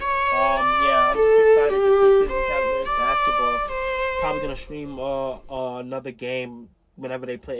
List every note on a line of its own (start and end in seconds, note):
0.00 0.57 C#5
0.57 1.14 D5
1.14 1.69 A4
1.69 2.26 G4
2.29 2.85 C5
2.85 3.68 D5
3.68 4.54 C5